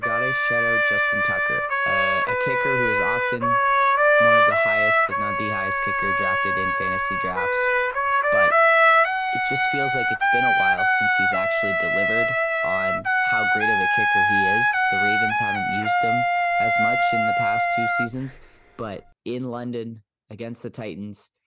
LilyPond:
\new Staff \with { instrumentName = "trumpet" } { \time 4/4 \tempo 4 = 106 d''2. cis''4 | b'2 cis''4 d''4 | e''4 cis''2.~ | cis''4 b'4 cis''8 d''8 e''4 |
fis''2 g''4 fis''4 | e''2. fis''4 | gis''2 fis''4 gis''8 fis''8 | f''1 | }